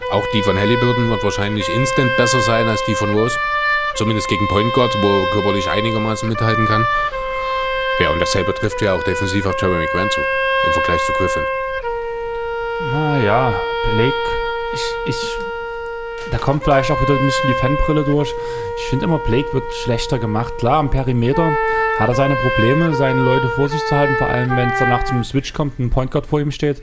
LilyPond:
\new Staff \with { instrumentName = "oboe" } { \time 4/4 \tempo 4 = 76 b'2 c''2 | d''4 c''2. | d''4 c''2 b'4 | c''2. ais'4~ |
ais'1~ | ais'4 c''2 ais'4~ | ais'2. a'4 | c''4 ais'4 a'4 g'4 | }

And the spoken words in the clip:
Auch die von Halliburton wird wahrscheinlich instant besser sein als die von Rose. Zumindest gegen Point Guard, wo er körperlich einigermaßen mithalten kann. Ja, und dasselbe trifft ja auch defensiv auf Jeremy Grant zu, im Vergleich zu Griffin. Naja, Blake, ich, ich, da kommt vielleicht auch wieder ein bisschen die Fanbrille durch. Ich finde immer, Blake wird schlechter gemacht. Klar, am Perimeter hat er seine Probleme, seine Leute vor sich zu halten, vor allem wenn es danach zum Switch kommt, ein Point Guard vor ihm steht.